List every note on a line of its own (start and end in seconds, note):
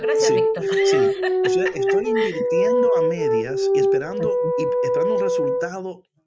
0.00 0.57 A4
0.58 1.15 G4
1.15 1.72 F#4
1.75 2.03 G4
2.03 2.31 A4
2.32 3.16 B4
3.16 3.45 A4
3.45 4.02 G4
4.04 5.72 B4